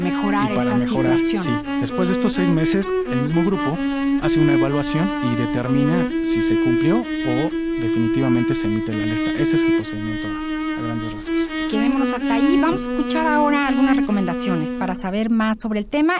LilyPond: \new Staff \with { instrumentName = "viola" } { \time 4/4 \tempo 4 = 128 cis'4 b4 e'4 d'8 cis'8 | b4 cis'8 e'8 fis'8 b8 e'8 d'8 | cis'4 e'4 d'2 | b4 e'2 dis'4 |
e'2. dis'4 | e'4 dis'2. | e'8 dis'8 cis'8 b8 cis'4 b4~ | b4 cis'4 b2 | }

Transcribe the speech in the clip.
mejorar esa situación. Sí. Después de estos seis meses, el mismo grupo hace una evaluación y determina si se cumplió o definitivamente se emite la alerta. Ese es el procedimiento A a grandes rasgos. Quedémonos hasta ahí. Vamos a escuchar ahora algunas recomendaciones para saber más sobre el tema,